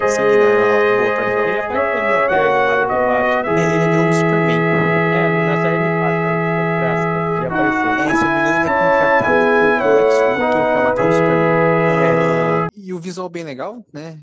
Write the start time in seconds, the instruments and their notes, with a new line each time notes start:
0.00 tuba G#3, trombone G#4, horn C5, trumpet D#5
1.72 tuba C#4, horn C#5, trumpet E5
2.28 tuba A#3, trombone F#4, trumpet F#5
2.88 tuba B3, horn B4, trumpet D#5
3.43 tuba E3, trombone G#4, trumpet E5
7.49 tuba D#4, trombone F#4, trumpet F#5
8.07 trombone E4, tuba E4, trumpet G#5
8.66 tuba C#4, horn C#5, trumpet A5
9.23 tuba B3, horn G#4, trumpet G#5
9.77 tuba A3, horn C#5, trumpet F#5
10.36 tuba B3, trombone D#4, horn B4
10.96 tuba E3, trombone G#4, trumpet E5